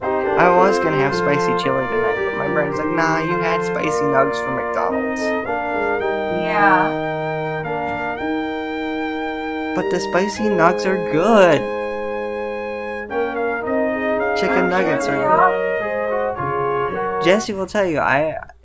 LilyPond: <<
  \new Staff \with { instrumentName = "trumpet" } { \time 4/4 \tempo 4 = 110 c''2. d''4~ | d''4 c''2 d''4~ | d''4 dis''4 f''4 g''4~ | g''2 f''4 g''4~ |
g''2 ais''4 gis''4~ | gis''1 | g''8 f''8 dis''4 f''4 fis''8 f''8 | dis''2 cis''2 | }
  \new Staff \with { instrumentName = "horn" } { \time 4/4 g'4 f'8 g'8 a'4 ais'4~ | ais'2 a'4 ais'4~ | ais'4. a'8 ais'2~ | ais'1~ |
ais'2. c''4~ | c''1 | ais'4. gis'4. cis''4~ | cis''4 c''4 gis'4 ais'4 | }
  \new Staff \with { instrumentName = "trombone" } { \time 4/4 dis'8 d'8 c'4 f'2 | g'2 f'2~ | f'4 dis'4 d'4 dis'4~ | dis'2 d'4 dis'4~ |
dis'1~ | dis'1 | cis'4 dis'2 cis'4 | ais'4 gis'8 fis'8 f'4 fis'4 | }
  \new Staff \with { instrumentName = "tuba" } { \time 4/4 c'8 ais8 a8 g8 f4 ais8 a8 | g8 f8 dis4 f4 ais4~ | ais4 c'4 ais8 gis8 g8 f8 | dis2 ais4 dis'4~ |
dis'2 g4 gis4~ | gis1 | ais4 c'4 cis'8 c'8 ais8 gis8 | fis4 gis4 cis4 fis4 | }
>>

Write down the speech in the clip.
I was gonna have spicy chili tonight, but my brain's like, nah, you had spicy nugs from McDonald's. Yeah. But the spicy nugs are good. Chicken I'm nuggets sure are good. are. Jesse will tell you, I